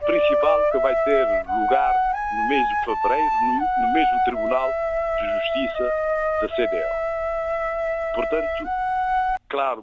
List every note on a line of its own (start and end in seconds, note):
0.00 0.70 D5
0.70 1.43 E5
1.46 2.13 F#5
2.13 2.85 G#5
2.87 3.58 A5
3.58 4.31 F#5
4.33 5.74 E5
5.74 6.46 D#5
6.49 8.64 E5
8.64 9.36 F#5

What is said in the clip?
principal que vai ter lugar no mês de fevereiro, no, no mesmo Tribunal de Justiça da CDL. Portanto, claro